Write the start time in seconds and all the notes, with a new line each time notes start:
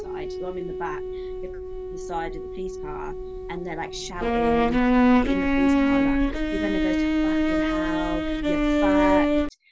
0.00 F#4
4.21 A#3
4.72 B3
5.25 C#4
6.33 D#4
8.43 D4